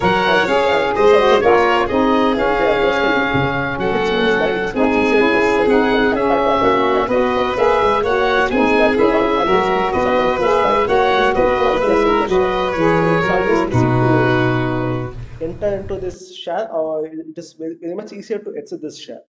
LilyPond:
<<
  \new Staff \with { instrumentName = "oboe" } { \time 4/4 \tempo 4 = 127 fis''4 f''4 dis''4 cis''4 | dis''4 f''2. | fis''2 gis''2 | fis''4 e''2 dis''4 |
e''4 fis''4 gis''4 e''4~ | e''4 dis''4 e''4 fis''4 | dis''4 e''4 dis''4 cis''4~ | cis''4 b'2. | }
  \new Staff \with { instrumentName = "violin" } { \time 4/4 cis''2 c''4 ais'4 | gis'1 | a'2 gis'2~ | gis'2 fis'4 b'4~ |
b'4 cis''4 gis'2 | ais'4 b'2 cis''4 | b'4. ais'8 b'2 | ais'4 fis'2. | }
  \new Staff \with { instrumentName = "saxophone" } { \time 4/4 ais'4 gis'4. fis'8 f'4 | dis'4 cis'2.~ | cis'2 dis'4 e'4 | dis'4 cis'2 fis'4 |
gis'4 fis'4 dis'4 e'4 | fis'2 gis'4 fis'4~ | fis'4 e'4 fis'4 gis'4 | fis'8 e'8 dis'2. | }
  \new Staff \with { instrumentName = "tuba" } { \time 4/4 fis4 cis'4 gis4 ais4 | c'4 cis'2 cis4 | fis2 c'4 cis'4 | c'4 cis'4 ais4 b4 |
ais8 gis8 ais4 c'4 cis'4 | fis4 b4 ais8 gis8 ais4 | b8 ais8 gis4 fis4 e4 | fis4 b,2. | }
>>